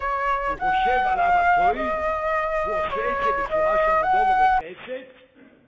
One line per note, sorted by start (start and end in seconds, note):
0.00 0.56 C#5
0.58 1.15 F#5
1.15 1.73 F5
1.75 2.90 D#5
2.90 3.47 C#5
3.49 4.02 D#5
4.02 4.60 F#5